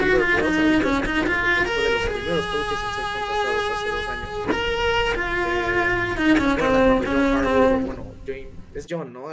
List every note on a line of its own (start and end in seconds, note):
0.00 0.19 F#4
0.19 0.40 F4
0.40 0.82 D#4
0.83 1.04 C#4
1.05 1.26 D#4
1.26 1.65 F4
1.65 2.07 A#4
2.07 4.48 G#4
4.51 5.14 A#4
5.14 6.17 F4
6.17 6.38 D#4
6.38 6.59 C#4
6.59 7.01 C4
7.05 7.43 C#4
7.43 7.85 C4